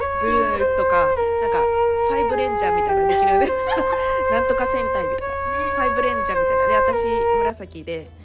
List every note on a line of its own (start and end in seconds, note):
0.00 0.58 C#5
0.59 1.16 C5
1.16 2.31 A#4
2.31 2.88 G#4
2.88 3.45 G4
3.47 5.20 C5
5.20 6.34 C#5
6.34 6.92 C5
6.92 7.50 A#4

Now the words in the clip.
ブルーとかなんかファイブレンジャーみたいなのできるね。なんとか戦隊みたいな、ね。ファイブレンジャーみたいな。で私紫で